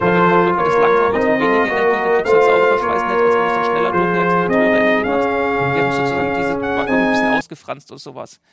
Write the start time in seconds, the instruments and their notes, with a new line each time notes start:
0.00 tuba F3, trombone F4, horn A4, trumpet C5
0.57 tuba A#3, horn A#4, trumpet C#5
1.12 tuba C4, trombone D#4, trumpet D#5
1.39 trombone F4, horn A4
1.68 tuba A#3, trombone F#4, horn A#4
2.24 tuba A3, trombone F4, horn C5, trumpet F5
2.78 tuba A#3, horn A#4, trumpet C#5
3.90 tuba F3, horn G#4, trumpet C5
4.47 tuba C4, trombone D#4, trumpet D#5
5.03 tuba C#4, trombone C#4, trumpet F5
5.59 tuba C#3
6.18 tuba C#4
6.62 trumpet F#5
6.86 tuba C4, trombone D#4, trumpet G#5